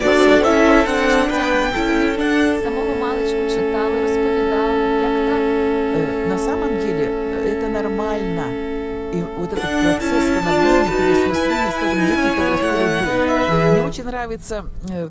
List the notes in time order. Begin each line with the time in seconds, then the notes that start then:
0.00 D4 F#4 A4 D5
0.43 C#4 E4 E5
0.85 C4 D4 F#5
1.27 B3 B4 G5
1.72 C#4 E4 A4
2.16 D4 F#5
2.60 A3 C#4 E5
9.56 D4 F#5
9.99 C#4 E4 A5
10.43 D4 F4 D5
10.63 C5
10.86 D#4 F#4 B4
11.30 E4 G#5
11.49 A5
11.75 G#5
11.96 D#4
12.15 C#4 C#5
12.37 B3
12.61 A3 F#5
13.03 B3 D#4 B4
13.27 E5
13.47 E3 G#4